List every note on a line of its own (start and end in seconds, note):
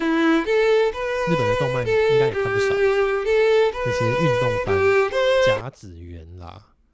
0.00 0.45 E4
0.45 0.92 A4
0.93 1.85 B4
1.85 2.31 A4
2.33 3.25 G4
3.25 3.71 A4
3.73 4.66 B4
4.67 5.11 G4
5.11 5.58 C5